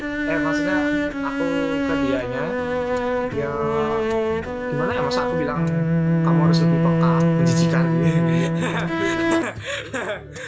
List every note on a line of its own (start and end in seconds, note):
0.00 1.11 D4
1.12 2.19 C#4
2.19 3.30 B3
3.32 4.43 A3
4.44 5.55 B3
5.55 8.87 E3
8.87 9.42 E4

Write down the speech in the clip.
Eh maksudnya aku ke dianya ya gimana ya masa aku bilang kamu harus lebih peka menjijikan. Sih